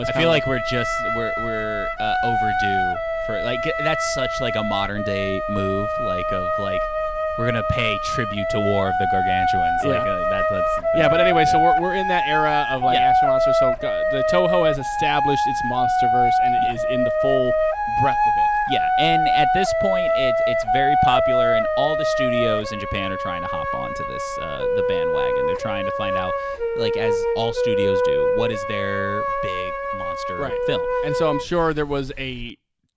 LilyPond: \new Staff \with { instrumentName = "flute" } { \time 4/4 \tempo 4 = 61 e''2 fis''4 e''4~ | e''4 dis''2.~ | dis''8 e''8 fis''4 dis''4 e''8 fis''8 | gis''4 fis''8 e''8 dis''4 gis''4 |
fis''4 dis''4 gis''4 fis''4 | e''4 fis''8 e''8 dis''4 cis''4~ | cis''4 b'4 cis''4 ais'4 | b'4 cis''2 b'4 | }